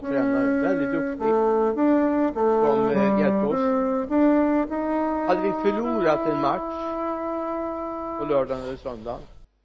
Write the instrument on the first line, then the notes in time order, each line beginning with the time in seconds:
bassoon
0.00 C#4
1.19 A3
1.74 D4
2.34 A3
2.92 G3
3.49 C4
4.09 D4
4.69 D#4
5.83 E4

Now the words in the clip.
tränare väldigt duktig som eh, hjälpte oss. Hade vi förlorat en match på lördagen eller söndagen